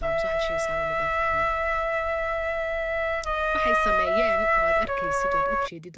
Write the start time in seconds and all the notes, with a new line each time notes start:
0.01 E5
3.24 D#5
4.05 E5
4.86 C#5